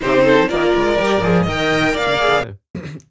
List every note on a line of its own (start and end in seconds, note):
0.01 0.48 C4
0.01 0.48 D#4
0.01 0.24 G4
0.01 0.48 C5
0.24 0.48 A4
0.48 0.73 A#3
0.48 0.97 F4
0.48 1.42 A#4
0.48 1.46 D5
0.75 0.99 G#3
0.98 1.22 G3
0.98 1.22 G4
1.22 1.46 F3
1.22 1.47 G#4
1.42 1.95 D#3
1.42 2.19 A#4
1.42 1.91 D#5
1.48 1.96 G5
1.93 2.44 A#3
1.93 2.42 D5
1.93 2.44 F5
2.19 2.43 G#4